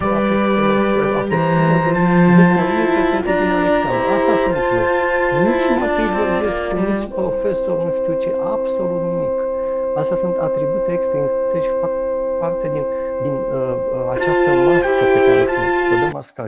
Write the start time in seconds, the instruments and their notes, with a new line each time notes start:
0.00 cello G3, viola G4, horn B4, trumpet D5
1.29 cello E3, horn C5, trumpet A#5
1.94 cello F3, viola F4, trumpet A5
2.57 cello E4
3.25 cello D4, horn D5, trumpet A#5
3.87 cello E4, viola G4, horn C5
4.49 cello F4, viola F4, trumpet A5
5.46 cello E4
5.80 cello D4, horn D5
6.12 cello C4
6.44 cello A#3, trumpet G5
6.75 cello G3
7.06 cello C4, viola E4, horn C5
14.19 cello F4, viola F4, trumpet A5
14.82 cello E4, viola G4, trumpet G5
15.47 cello F4, viola F4, trumpet A5